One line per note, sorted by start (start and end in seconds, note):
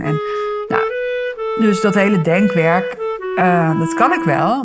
0.02 0.68 G#4
0.68 0.90 A4
0.90 1.35 B4
1.35 2.26 A4
2.27 2.95 B4
2.97 3.18 A4
3.18 3.64 F#4
3.65 4.53 E4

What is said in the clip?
En nou, dus dat hele denkwerk, dat kan ik wel.